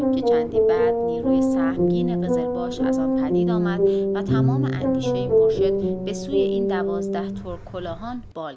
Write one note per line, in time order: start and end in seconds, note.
0.00 0.22 C4
0.22 0.47 A#3
0.53 0.76 A3
0.76 1.23 A#3
1.23 1.73 C4
1.77 2.26 F3
2.26 2.77 B3
2.79 3.28 C4
3.28 3.77 F3
3.77 4.27 G3
4.28 4.79 C3
4.80 5.03 C4
5.03 5.28 B3
5.29 5.54 A3
5.56 5.81 G3
5.81 6.31 F#3
6.31 7.32 G3